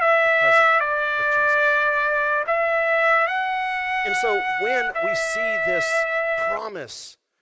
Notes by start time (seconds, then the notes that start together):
0.00 E5
0.80 D5
2.47 E5
3.27 F#5
4.94 E5